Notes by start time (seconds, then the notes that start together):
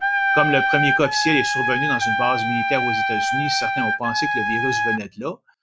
0.00 G5
1.01 G#5
1.99 G5
4.02 G#5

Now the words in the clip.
Comme le premier cas officiel est survenu dans une base militaire aux États-Unis, certains ont pensé que le virus venait de là,